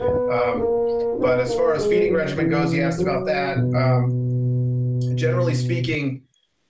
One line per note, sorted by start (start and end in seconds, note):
0.00 0.58 B3
0.58 1.18 A#3
1.20 1.48 B3
1.48 1.78 A#3
1.79 2.07 G#3
2.07 2.36 F#3
2.36 2.96 E3
2.98 3.55 F#3
3.55 5.92 B2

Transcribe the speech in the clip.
Um, but as far as feeding regimen goes, you asked about that. Um, generally speaking,